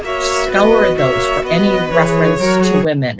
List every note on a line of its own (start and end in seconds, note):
0.00 0.47 A#3
0.00 1.92 F#4
0.00 0.47 C#5
0.00 0.51 E5
0.47 0.96 B3
0.47 0.94 B4
0.47 0.97 D#5
0.97 1.43 A#3
0.97 1.43 C#5
0.97 1.44 E5
1.43 1.90 B3
1.43 2.37 B4
1.43 1.90 D#5
1.90 2.38 E3
1.90 2.40 G#4
1.90 2.85 C#5
2.38 2.85 F#3
2.38 2.85 F#4
2.38 2.62 A#4
2.62 2.85 G#4